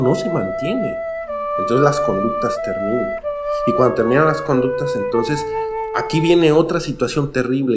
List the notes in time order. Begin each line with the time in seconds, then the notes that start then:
0.00 E5
1.27 D5
2.55 E5
3.22 D5
3.84 C#5
4.50 B4
5.12 A4